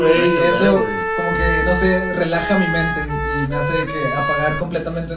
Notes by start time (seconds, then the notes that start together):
0.00 B4
0.74 A4
2.30 G#4
3.08 A4
3.51 B4
3.86 C#5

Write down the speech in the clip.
Bay. Y Bay, eso güey. como que, no sé, relaja mi mente y me hace que apagar completamente